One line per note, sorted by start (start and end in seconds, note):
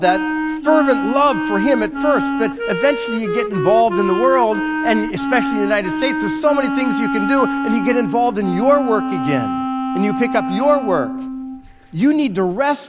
0.00 0.60 D#4
0.60 1.25 C#4
1.26 1.90 D#4
1.90 2.54 C#4
2.56 3.21 A#4
3.22 3.50 G#4
3.50 3.82 F#4
3.88 4.47 F4
4.47 5.12 D#4
5.13 5.77 C#4
5.80 6.42 D#4
6.42 8.35 C#4
8.38 11.61 C4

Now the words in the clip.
that fervent love for Him at first, but eventually you get involved in the world, and especially in the United States, there's so many things you can do, and you get involved in your work again. And you pick up your work. You need to rest